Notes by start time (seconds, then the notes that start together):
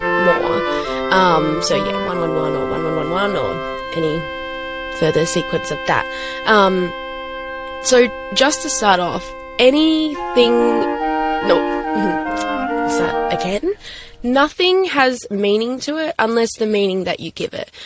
0.00 F3 F4 A4 C5
0.40 E3 B4 D5
0.64 D3
0.82 C3 G4 C5 E5
1.26 F3 A4 D5
1.69 G3 G4 B4
2.10 C3 C5 E5
3.79 C4 E4 G5
10.11 F4 G#5
10.56 D4 A#4
10.99 D#4 G5
11.40 D4 F4 G#5
11.83 D#4 G5
12.24 G#3 C5 F5
12.46 D4
12.56 C4
12.66 A#3 D4 A#4
13.09 D#3 A#3 G5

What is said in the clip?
more. Um, so, yeah, 111 or 1111 or any further sequence of that. Um, so, just to start off, anything. No. What's that again? Nothing has meaning to it unless the meaning that you give it.